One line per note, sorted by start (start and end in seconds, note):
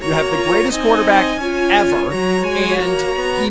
0.00 0.70 A#3
0.00 0.35 F#4
0.00 0.70 C#5
0.00 0.70 A#5
0.35 0.69 F4
0.69 1.36 C4
0.69 1.39 D#4
0.69 1.39 D#5
0.69 2.10 G#5
1.36 2.06 C#4
1.36 2.10 F4
1.36 3.49 C#5
2.10 2.42 F#3
2.10 3.49 F#4
2.10 2.44 A#5
2.42 2.77 G#3
2.42 2.78 G#5
2.80 3.16 A#3
2.80 3.49 A#5
3.16 3.49 B3